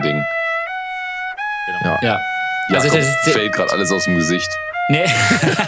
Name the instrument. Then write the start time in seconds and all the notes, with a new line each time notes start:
trumpet
0.00 E5
0.66 F#5
1.37 G#5
2.03 F#5
2.70 E5
3.37 D#5
4.73 F5